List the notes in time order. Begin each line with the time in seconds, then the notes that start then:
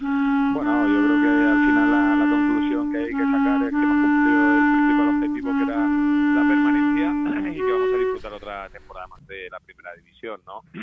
0.00 C#4
0.60 D4
3.08 C#4
3.69 D4
5.40 C#4
5.71 D4
7.55 F#4